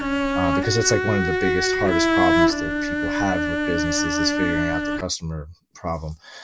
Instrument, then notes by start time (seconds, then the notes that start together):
cello
0.00 C#4
0.62 F#4
1.88 E4
2.49 D4